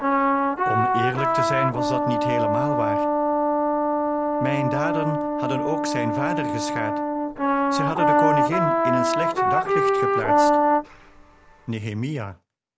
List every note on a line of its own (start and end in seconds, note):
0.00 0.57 C#4
0.57 1.15 F#4
1.16 1.73 E4
1.73 7.36 D4
7.37 7.95 C#4
7.97 8.50 D4
8.50 9.36 E4
9.36 9.65 F#4
9.65 10.23 G4
10.26 10.84 D4